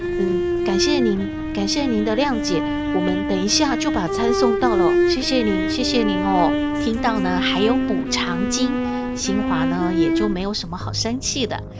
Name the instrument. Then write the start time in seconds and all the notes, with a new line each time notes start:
viola
0.00 F4
1.17 D#4
2.31 D4
3.46 D#4
4.06 G4
4.60 F4
5.21 D#4
5.77 D4
6.94 C4
8.06 B3
9.24 C4
9.79 E4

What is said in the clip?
嗯，感谢您，感谢您的谅解。我们等一下就把餐送到了，谢谢您，谢谢您哦。听到呢还有补偿金，新华呢也就没有什么好生气的，